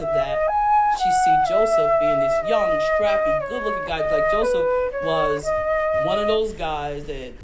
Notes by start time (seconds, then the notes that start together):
0.00 E5
0.26 D#5
0.47 G#5
0.97 F#5
1.45 E5
2.42 D#5
3.40 C#5
3.95 D#5
4.42 B4
4.91 C#5
5.43 D#5